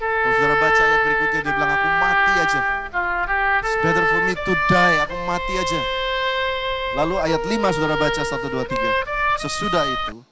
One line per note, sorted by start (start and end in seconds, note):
0.00 1.44 A4
1.44 2.89 G4
2.92 3.26 F4
3.26 3.62 G4
3.62 4.34 A4
4.35 5.07 D5
5.08 7.25 C5
7.26 8.69 A#4
8.69 9.05 C5
9.05 9.38 D5
9.38 10.11 D#5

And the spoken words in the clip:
Kalau saudara baca ayat berikutnya, dia bilang, aku mati aja. It's better for me to die, aku mati aja. Lalu ayat 5 saudara baca 1, 2, 3. Sesudah itu